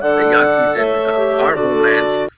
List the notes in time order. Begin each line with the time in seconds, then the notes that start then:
0.00 D3 A4 D5 F#5
0.75 A3 C#5 E5
1.16 G4
1.52 D3 F#4 A4 D5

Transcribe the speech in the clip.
the Yaquis in uh, our homelands,